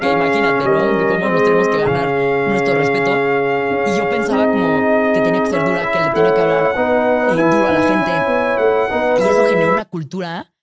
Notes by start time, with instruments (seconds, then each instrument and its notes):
0.00 tuba C#4, trombone C#4, horn G#4, trumpet F5
0.63 tuba G3, horn A#4, trumpet D#5
1.20 tuba G#3, trombone C4, horn G#4
1.86 tuba C#3, trombone C#4, trumpet F5
3.70 tuba C#4
4.28 tuba C4, trombone D#4, trumpet D#5
5.49 tuba C#4, trombone C#4, trumpet E5
5.83 trombone E4
6.13 tuba A3, horn C#5, trumpet F#5
6.76 tuba B3, trombone D#4, horn B4
7.35 tuba E4, trombone E4, trumpet G#5
7.68 tuba D#4
7.98 tuba C#4, horn C#5
8.27 tuba B3
8.57 tuba A3, trumpet F#5
8.89 tuba B3, trombone D#4, horn B4
9.19 tuba G#3, trombone E4, trumpet E5